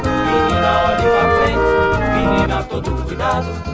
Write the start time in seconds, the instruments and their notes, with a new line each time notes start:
0.00 bassoon C4, clarinet D#4, oboe D#5, flute G#5
0.26 bassoon A#3, flute G5
0.49 bassoon G#3, clarinet C5, flute F5
0.99 bassoon A#3, clarinet A#4, oboe D5
1.24 clarinet G#4
1.51 bassoon D#3, clarinet G4, oboe A#4, flute D#5
1.98 bassoon G#3, clarinet C4, oboe G#4
2.22 bassoon G3, oboe A#4